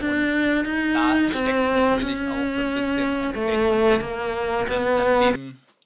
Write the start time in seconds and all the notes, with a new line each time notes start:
0.00 D4
0.65 D#4
1.33 C4
2.01 C#4
3.34 A3
4.00 A#3
4.68 B3